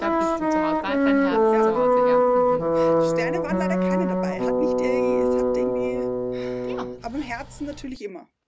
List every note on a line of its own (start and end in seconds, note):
0.00 0.39 E4
0.39 0.82 D#4
0.87 1.30 C#4
1.30 1.73 A3
1.73 2.58 B3
2.58 3.45 E3
3.49 4.36 F#3
4.36 6.96 B2